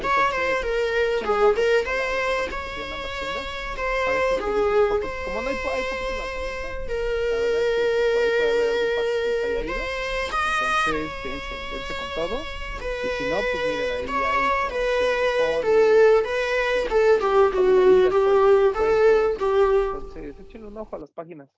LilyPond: \new Staff \with { instrumentName = "viola" } { \time 4/4 \tempo 4 = 96 cis''8 c''8 ais'4 gis'8 ais'8 c''4 | cis''2 c''4 gis'4 | c''2. ais'4~ | ais'2.~ ais'8 c''8~ |
c''8 dis''4 cis''2~ cis''8~ | cis''8 b'2 cis''4 b'8~ | b'4 a'4 b'4 a'8 g'8 | fis'4 g'4 a'4 g'4 | }